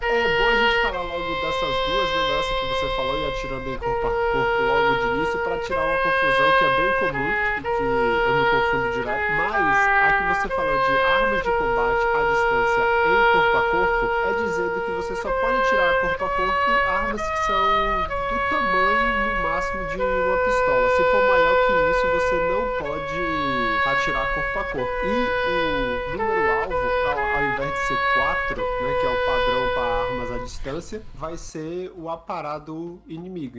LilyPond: \new Staff \with { instrumentName = "oboe" } { \time 4/4 \tempo 4 = 63 ais'4 c''2. | ais'2 c''4. gis'8 | ais'4. gis'8 g'4 c''4 | ais'1 |
c''4 cis''4 dis''4 cis''4~ | cis''4 b'2. | cis''2 b'4. a'8 | b'8 gis'8 cis''4 b'2 | }